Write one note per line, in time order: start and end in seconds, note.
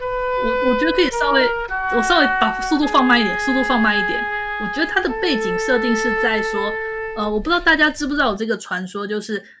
0.00 1.11 B4
1.11 1.68 A#4
1.68 2.80 F#4
2.80 5.07 G#4
5.08 7.34 A4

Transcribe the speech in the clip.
我我觉得可以稍微，我稍微把速度放慢一点，速度放慢一点。我觉得它的背景设定是在说，呃，我不知道大家知不知道有这个传说，就是。